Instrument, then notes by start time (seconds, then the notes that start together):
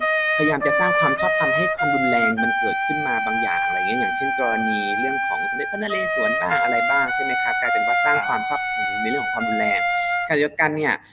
trumpet
0.00 D#5
0.60 D5
1.16 D#5
1.78 F5
2.36 G5
5.88 D#5
6.49 F5
7.07 F#5
7.64 F5
8.22 F#5
9.40 F5